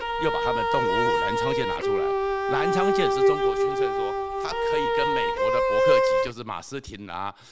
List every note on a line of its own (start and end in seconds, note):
0.00 1.79 A#4
1.81 4.49 G4
4.50 5.37 A#4
5.37 6.26 C5